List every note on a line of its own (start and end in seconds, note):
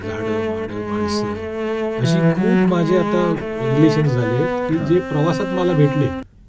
0.02 0.69 A3
0.69 1.36 G#3
1.36 2.03 A3
2.03 2.36 E3
2.36 2.68 F#3
2.68 3.35 G#3
3.40 4.05 A3
4.05 4.72 B3
4.74 6.23 C4